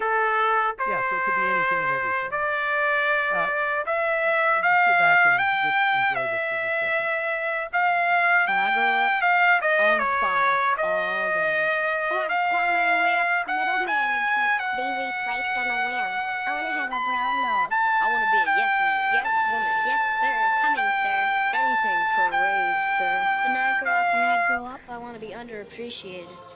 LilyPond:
\new Staff \with { instrumentName = "trumpet" } { \time 4/4 \tempo 4 = 78 a'4 c''2 d''4~ | d''4 e''4 f''4 g''4 | e''2 f''4 g''4 | f''8 dis''8 cis''4 dis''2 |
f''4. fis''8 gis''4 fis''4~ | fis''2 b''4 a''4 | g''4 a''2 g''4 | a''4 g''2 f''4 | }